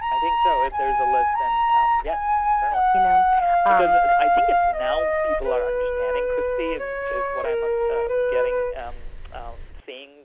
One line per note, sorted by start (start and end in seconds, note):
0.00 0.67 A#5
0.71 1.35 G#5
1.35 2.02 A#5
2.07 2.72 G#5
2.72 3.40 F#5
3.40 4.73 F5
4.73 5.40 D#5
5.43 6.78 B4
6.78 7.44 C#5
7.44 8.08 A#4
8.08 8.75 B4